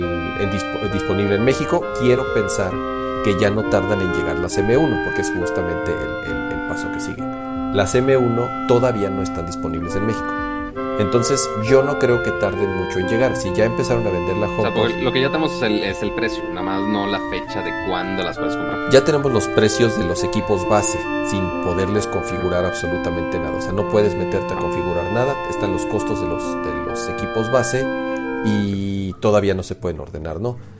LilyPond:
<<
  \new Staff \with { instrumentName = "oboe" } { \time 4/4 \tempo 4 = 67 g''2 f''4 dis''4 | f''4 g''4 f''2 | e''2. d''4 | e''4 f''4 g''4 a''4~ |
a''2~ a''8 ais''4 a''8 | g''8 f''4 g''4 a''4.~ | a''8 g''2 a''4.~ | a''2 g''2 | }
  \new Staff \with { instrumentName = "saxophone" } { \time 4/4 dis''4. d''8 c''2 | ais'8 gis'8 g'4 c''4 g'4~ | g'1 | c''2 ais'8 c''4.~ |
c''2~ c''8 d''4 e''8~ | e''8 d''4. c''4. d''8~ | d''4. c''2~ c''8~ | c''4 d''2 c''8 ais'8 | }
  \new Staff \with { instrumentName = "clarinet" } { \time 4/4 c''4 ais'4 gis'4 g'4 | f'4 dis'2 d'4 | c'2. d'4 | g'4 c'8 f'4 e'8 f'4~ |
f'2.~ f'8 e'8~ | e'8 a'4 g'4 f'4.~ | f'4. e'4 f'4.~ | f'2. e'4 | }
  \new Staff \with { instrumentName = "tuba" } { \time 4/4 c'8 d'8 dis'4 gis8 ais8 c'4 | d'4 dis'4 a4 b4 | c'2. b4 | c'8 ais8 a4 g8 c'8 f4~ |
f4. f'8 e'8 d'4 cis'8~ | cis'8 d'4 e'4 f'8 e'8 d'8 | c'8 ais4 c'4 f4. | f'8 dis'8 d'8 c'8 ais4 c'4 | }
>>